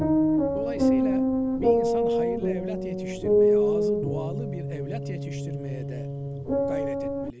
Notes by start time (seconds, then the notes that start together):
0.00 D#4
0.37 C#4
0.79 C4
1.63 A#3
2.40 F#3
3.24 G#3
4.02 C#3
6.48 C#4